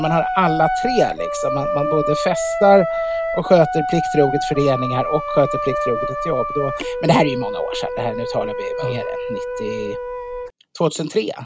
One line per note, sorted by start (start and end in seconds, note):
0.00 1.13 F#5
1.17 2.27 D5
2.27 3.40 E5
3.41 4.53 F#5
4.53 6.80 D5
6.81 10.49 B4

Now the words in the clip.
man har alla tre, liksom, man, man både festar och sköter plikttroget föreningar och sköter plikttroget ett jobb. Då, men det här är ju många år sedan. Det här, nu talar vi, vad är det, 90, 2003?